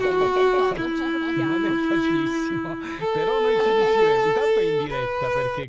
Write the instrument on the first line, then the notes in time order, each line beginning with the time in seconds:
violin
0.00 F#4
0.76 E4
2.99 A4
4.90 B4